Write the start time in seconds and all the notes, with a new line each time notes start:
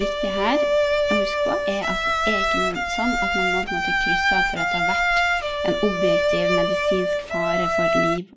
0.00 D5
1.81 E5
2.74 F5
3.67 G5
4.55 F5
5.41 D5
7.29 E5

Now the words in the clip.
viktige her å huske på er at det er ikke noe sånn at man må på en måte krysse av for at det har vært en objektiv medisinsk fare for liv